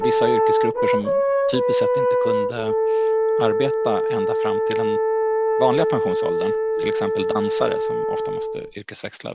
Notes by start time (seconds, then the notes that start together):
0.00 A4
0.75 B4
1.03 C#5
1.52 B4
2.55 A4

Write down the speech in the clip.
vissa yrkesgrupper som typiskt sett inte kunde arbeta ända fram till den vanliga pensionsåldern, till exempel dansare som ofta måste yrkesväxla